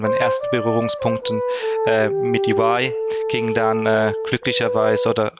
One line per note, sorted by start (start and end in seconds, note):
0.02 0.39 C5
0.39 0.99 D5
0.99 1.19 C5
1.22 1.59 B4
1.59 1.98 A4
1.98 2.78 G4
2.80 4.40 A4
4.42 5.17 B4